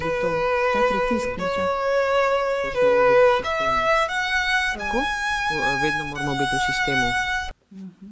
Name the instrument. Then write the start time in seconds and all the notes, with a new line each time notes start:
violin
0.00 B4
1.38 C#5
2.74 B4
3.44 E5
4.08 F#5
4.79 G#5
6.14 F#5